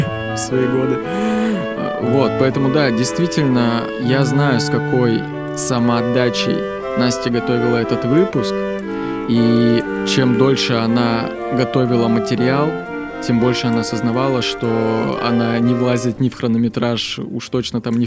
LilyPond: <<
  \new Staff \with { instrumentName = "clarinet" } { \time 4/4 \tempo 4 = 119 cis''4 b'8 a'8 b'4 cis''8 d''8 | e''4 d''2 cis''4 | fis''2~ fis''8 d''4.~ | d''4. e''4 f''4 e''8~ |
e''8 d''4 a'4 d''4 ais'8~ | ais'4. c''4 d''4 e''8~ | e''8 f''2.~ f''8~ | f''2 g''4 dis''4 | }
  \new Staff \with { instrumentName = "violin" } { \time 4/4 e'1 | a'4 b'2 a'4~ | a'2~ a'8 fis'4 b'8~ | b'4. c''8 b'8 a'4 g'8 |
a'8 b'4 e'4 a'4 g'8~ | g'4. f'2 g'8~ | g'8 a'4 ais'2~ ais'8~ | ais'4 c''4 d''4 c''4 | }
  \new Staff \with { instrumentName = "clarinet" } { \time 4/4 a8 b8 cis'4 b4 a8 b8 | cis'4 fis'4 e'2 | d'2.~ d'8 fis'8~ | fis'8 g'2 c'8 d'8 e'8 |
f'8 g'4 cis'4 d'4.~ | d'4. c'4 ais4.~ | ais8 c'4 d'8 dis'8 f'8 d'8 dis'8 | f'8 g'8 gis'4 g'2 | }
  \new Staff \with { instrumentName = "double bass" } { \time 4/4 a,4 a4 gis4 a4 | a,4 a4 gis4 a4 | d2.~ d8 b8~ | b8 g4 c'4 a8 b8 c'8~ |
c'8 g2 fis4 g8~ | g4. a4 ais4 g8~ | g8 f4 ais8 c'8 d'8 ais8 c'8 | d'4 c'4 b4 c'4 | }
>>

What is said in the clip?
в свои годы? А, вот, поэтому, да, действительно, я знаю, с какой самоотдачей Настя готовила этот выпуск. И чем дольше она готовила материал, тем больше она осознавала, что она не влазит ни в хронометраж, уж точно там не